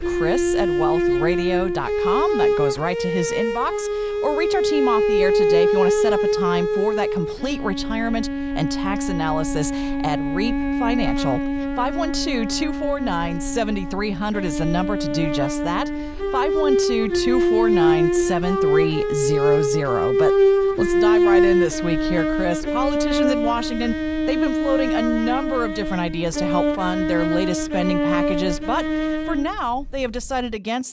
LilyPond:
\new Staff \with { instrumentName = "viola" } { \time 4/4 \tempo 4 = 65 f'2 gis'4 ais'4 | gis'1 | cis'1~ | cis'2.~ cis'8 d'8~ |
d'4. g'4 f'4. | g'8 gis'4 g'4 f'4 dis'8~ | dis'8 d'4 dis'2~ dis'8~ | dis'8 d'8 dis'4 d'4 dis'4 | }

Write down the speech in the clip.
chris at wealthradio.com. That goes right to his inbox. Or reach our team off the air today if you want to set up a time for that complete retirement and tax analysis at REAP Financial. 512 249 7300 is the number to do just that. 512 249 7300. But Let's dive right in this week here, Chris. Politicians in Washington, they've been floating a number of different ideas to help fund their latest spending packages, but for now, they have decided against